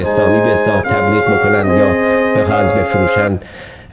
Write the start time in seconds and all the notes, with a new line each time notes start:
0.00 G#3 D#4 C5 G#5
0.83 C#4 F4 G#4 F5
1.24 F#4
1.63 C4 G#4 C5 D#5
2.48 C#4 C#5 F5
2.90 C5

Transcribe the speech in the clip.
اسلامی به تبلیغ بکنند یا بخواهند بفروشند.